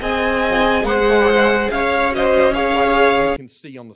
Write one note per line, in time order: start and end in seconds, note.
0.00 0.84 C4
0.00 2.11 G#4
0.00 0.85 D#5
0.00 0.85 G#5
0.84 1.68 G#3
0.84 1.71 C5
0.84 1.70 F#5
1.70 3.36 C#4
1.70 2.16 C#5
1.70 2.13 F5
2.11 2.53 F#4
2.11 2.54 D#5
2.17 2.53 C5
2.53 3.36 G#4
2.53 3.36 C#5
2.53 3.36 F5